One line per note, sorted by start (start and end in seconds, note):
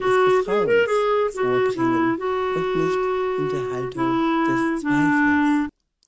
0.00 0.44 F#4
0.45 0.66 G#4
0.66 0.86 A#4
0.86 1.30 G#4
1.34 1.74 F#4
1.74 2.17 E4
2.17 3.93 F#4
3.94 4.81 E4
4.81 5.69 D4